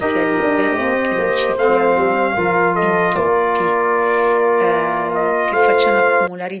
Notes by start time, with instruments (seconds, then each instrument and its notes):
0.00 tuba D#4, trombone G4, horn A#4, trumpet D#5
0.41 tuba D4
0.77 tuba C4, horn C5
1.18 tuba A#3
1.56 tuba A3, trombone C4, trumpet F5
1.96 tuba G3
2.36 tuba F3, trombone F4, horn A#4
2.74 horn A4, trumpet D#5
3.14 tuba A#3, horn A#4, trumpet D5
5.14 trumpet D#5
5.52 tuba A3, horn C5, trumpet F5